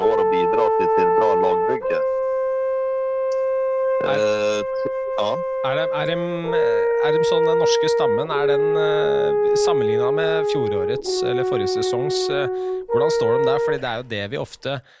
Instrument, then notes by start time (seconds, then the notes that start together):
horn
0.00 A4
1.81 C5
6.44 A#4
8.30 G#4
11.04 F#4
12.89 A#4